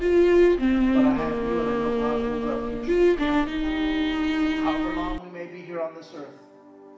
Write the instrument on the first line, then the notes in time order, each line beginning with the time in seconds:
viola
0.00 F4
0.58 C4
1.16 A#3
2.88 F4
3.19 D4
3.46 D#4